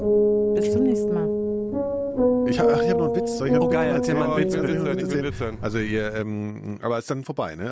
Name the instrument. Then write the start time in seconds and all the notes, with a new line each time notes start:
tuba
0.00 G#3
1.72 C#4
2.17 B3
2.57 A#3
3.47 B3
4.34 F#3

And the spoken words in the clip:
Bis zum nächsten Mal. Ich hab, ach, ich habe noch einen Witz. Soll ich einen Oh, geil, Witz erzähl mal einen Oh, Witz, ich will bitte. einen Witz einen. Witz. Also ihr, ähm, aber ist dann vorbei, ne?